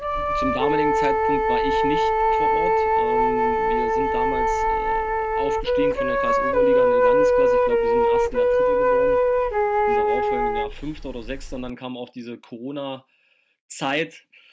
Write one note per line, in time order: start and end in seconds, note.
0.00 0.59 D5
0.59 5.64 A4
5.64 5.94 B4
5.95 6.53 C#5
6.53 7.69 B4
7.69 8.28 A#4
8.33 9.51 B4
9.51 10.70 G#4